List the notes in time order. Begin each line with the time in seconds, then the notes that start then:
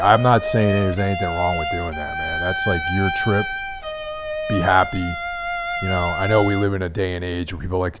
0.00 D#5
0.96 F5
1.91 G5
3.82 D#5
4.77 F5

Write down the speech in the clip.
I'm not saying there's anything wrong with doing that, man. That's like your trip. Be happy. You know, I know we live in a day and age where people like to